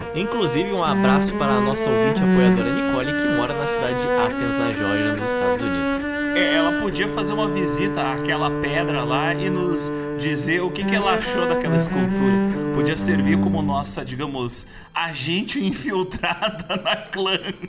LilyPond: \new Staff \with { instrumentName = "cello" } { \time 4/4 \tempo 4 = 139 ais2 g4 gis4 | a4 fis4 cis'4 d'4 | ais4 b4 cis'4 d'4 | b4 cis'4 d'2 |
d1~ | d1~ | d4 g8 a8 b4 e8 fis8 | g4 d4 g,2 | }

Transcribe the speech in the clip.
Inclusive, um abraço para a nossa ouvinte apoiadora Nicole, que mora na cidade de Athens, na Geórgia, nos Estados Unidos. É, ela podia fazer uma visita àquela pedra lá e nos dizer o que, que ela achou daquela escultura. Podia servir como nossa, digamos, agente infiltrada na clã.